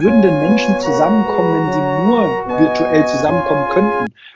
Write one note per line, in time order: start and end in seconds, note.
0.00 0.45 C#4
0.00 0.84 F4
0.00 1.23 C#5
0.00 0.81 G#5
0.45 0.85 B3
0.82 1.25 A#3
0.82 3.27 F#4
0.82 2.44 A#5
1.23 1.64 G#3
1.23 1.63 B4
1.64 2.45 F#3
1.64 2.04 C#5
2.04 2.44 A#4
2.46 3.27 B3
2.46 3.27 D#5
2.46 4.07 G#5
3.27 4.07 C#4
3.27 4.07 F4
3.27 3.66 C#5
3.66 4.07 G#4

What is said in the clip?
würden denn Menschen zusammenkommen, wenn sie nur virtuell zusammenkommen könnten?